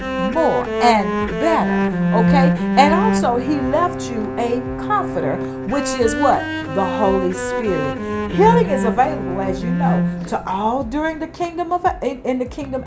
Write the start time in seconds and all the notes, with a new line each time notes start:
0.00 C4
0.33 B3
0.65 A3
0.95 G#3
1.30 A3
1.59 G3
1.91 F3
2.58 G3
3.25 C3
5.71 C4
6.02 D4
6.36 D#4
6.66 C4
7.33 B3
7.64 C4
7.97 G#3
8.32 F3
8.66 G3
8.96 C3
9.60 F3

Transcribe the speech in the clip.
more and better. Okay? And also, he left you a comforter, which is what? The Holy Spirit. Healing is available, as you know, to all during the kingdom of in the kingdom